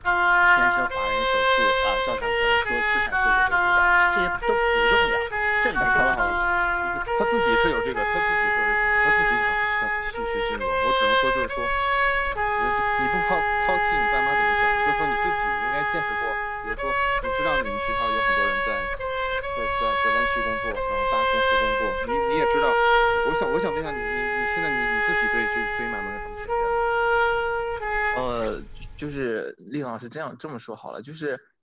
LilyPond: \new Staff \with { instrumentName = "oboe" } { \time 4/4 \tempo 4 = 68 f'4 c''4. ais'8 gis'8 fis'8 | f'4 ais'4 gis'8 fis'8 f'4 | ais'4 gis'2~ gis'8 ais'8 | c''4 cis''4 gis'2~ |
gis'2. cis''8 c''8 | cis''4. c''8 cis''4. c''8~ | c''4 ais'2 gis'4~ | gis'2 ais'4. gis'8 | }